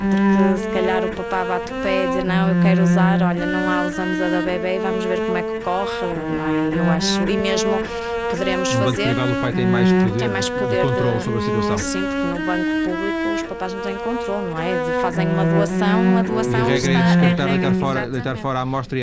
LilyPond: \new Staff \with { instrumentName = "cello" } { \time 4/4 \tempo 4 = 107 g4 a4 ais4 c'4 | f2 d'4 dis'4 | a2 ais4 dis4 | f8 g8 a4 ais4 c'4 |
cis'4 fis4 b2 | gis4 cis'4 dis'4 e'4 | ais2 b4 e4 | fis4 b,4 f4 fis4 | }